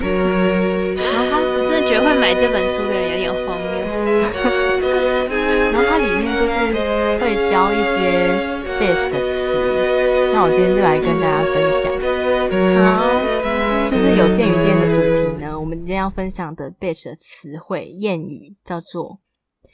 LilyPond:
<<
  \new Staff \with { instrumentName = "violin" } { \time 4/4 \tempo 4 = 125 cis''2 dis''2~ | dis''1~ | dis''8 e''8 fis''4 dis''4 gis''4 | f''8 gis''8 fis''8 f''8 dis''4 f''4~ |
f''2 fis''4 dis''4~ | dis''2. cis''4~ | cis''4 dis''4 cis''4 dis''4 | e''4 dis''4 cis''4 b'4 | }
  \new Staff \with { instrumentName = "violin" } { \time 4/4 ais'2 b'2~ | b'1~ | b'4 cis''4 b'4 gis'4~ | gis'4 ais'4 c''4 cis''4~ |
cis''2. b'4~ | b'2. cis''4~ | cis''4 b'4 ais'4 b'4~ | b'4 a'4 gis'2 | }
  \new Staff \with { instrumentName = "viola" } { \time 4/4 fis'1~ | fis'1 | gis'4 fis'2 dis'4 | cis'2 gis'2~ |
gis'2 fis'2~ | fis'1~ | fis'1 | b8 cis'8 dis'4 e'2 | }
  \new Staff \with { instrumentName = "cello" } { \time 4/4 fis2 b2~ | b2.~ b8 ais8 | gis4 ais4 b4 c'4 | cis'4 ais4 gis4 cis'4~ |
cis'2 ais4 b4~ | b2. ais4~ | ais4 b4 fis4 b8 a8 | gis4 fis4 e2 | }
>>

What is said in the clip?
然后他，我真的觉得会买这本书的人有点荒谬。然后它里面就是会教一些 bitch 的词，那我今天就来跟大家分享。嗯、好。就是有鉴于今天的主题呢，我们今天要分享的 bitch 的词汇谚语叫做